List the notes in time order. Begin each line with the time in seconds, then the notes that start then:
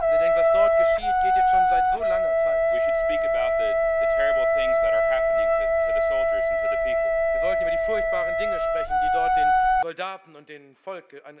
0.00 E5
1.00 F#5
1.99 E5
8.87 F#5